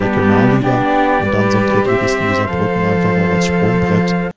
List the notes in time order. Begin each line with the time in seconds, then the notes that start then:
0.00 G3 B3 D4 G4
0.60 B3 D4 G4 D5
1.21 G3 G4 B4
1.84 C4 C5 E5
2.46 F3 A4 F5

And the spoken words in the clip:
Regionalliga und dann so einen Drittligisten wie Saarbrücken einfach auch als Sprungbrett